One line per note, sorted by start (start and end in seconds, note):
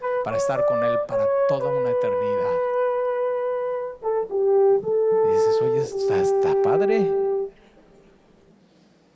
0.00 0.27 B4
0.28 0.54 C#5
0.55 1.08 D5
1.09 1.60 C#5
1.60 4.01 B4
4.02 4.28 A4
4.30 4.82 G4
4.82 5.90 A4
5.91 7.51 G4